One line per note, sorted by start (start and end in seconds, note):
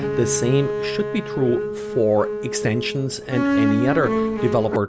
0.00 3.29 G#3
3.29 4.02 C#4
4.04 4.36 A3
4.36 4.72 G#3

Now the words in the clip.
The same should be true for extensions and any other developer